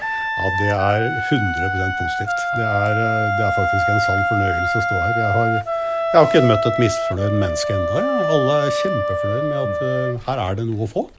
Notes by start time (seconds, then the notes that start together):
0.00 A5
0.76 F#5
2.25 F5
5.65 E5
7.17 D5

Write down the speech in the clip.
Ja, Det er 100% positivt. Det er, det er, faktisk en sann fornøyelse å stå her. Jeg har, jeg har ikke møtt et misfornøyd menneske enda. Ja. Alle er kjempefornøyd med at uh, her er det noe å få.